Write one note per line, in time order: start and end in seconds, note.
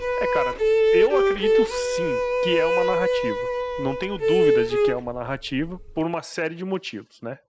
0.00 0.56 B4
0.59 1.10 A4
1.10 1.38 G4
1.41 1.69 A4
1.69 4.18 B4
4.18 4.69 A4
4.69 4.97 G#4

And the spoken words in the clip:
É, cara, eu acredito sim que é uma narrativa. Não tenho dúvidas de que é uma narrativa por uma série de motivos, né?